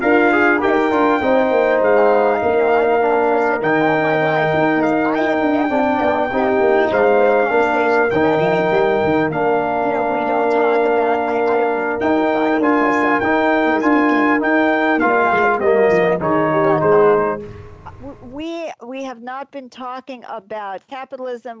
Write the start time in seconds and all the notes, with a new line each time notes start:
0.00 D4 F4 A#4 F5
0.32 G#4
0.60 D#4 G4 A#4 G5
0.91 D4 F4
1.21 C4 D#4 C5
1.50 A#3
1.81 G#3 F5
2.42 A#3 A#4
3.00 D4
3.61 D#3 D#4 G5
4.53 D#4
4.82 F5
5.14 G5
5.40 D4
5.69 C4 D4 D5
6.01 B3
6.32 C4 D#4 G4
6.60 A#3
6.89 G#3 C5 F5
7.48 A#3 D4 A#4
8.10 D#3 D#4 G5
8.39 F3
8.70 G3
9.03 D#3
9.29 A#3 D4 F5
12.00 D#4 G5
12.59 D4 F4 G#5
13.20 D#4 G5
13.80 D4 F4 G#5
14.39 D#4 G5
14.99 A#3 F4 F5
15.30 G#3
15.59 G3 A#3 D#5
15.90 F3
16.19 D#3 D#4 G#4 C#5
16.52 G4
16.80 G#3 G#4 C5